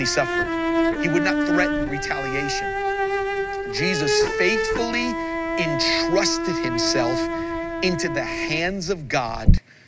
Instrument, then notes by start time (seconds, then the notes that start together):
cello
0.00 F4
0.45 E4
0.94 D4
1.87 G4
3.77 G#4
4.27 A4
4.77 E4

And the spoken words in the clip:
he suffered. He would not threaten retaliation. Jesus faithfully entrusted himself into the hands of God